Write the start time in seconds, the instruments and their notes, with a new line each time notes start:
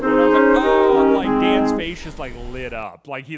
0.00 bassoon C4, clarinet D#4, horn G#4, flute C5
0.29 bassoon C#4
0.59 bassoon D#4, horn G4, flute A#4
0.90 bassoon D#3, clarinet C#4
1.20 bassoon G#3, clarinet C4, horn D#4, flute G#4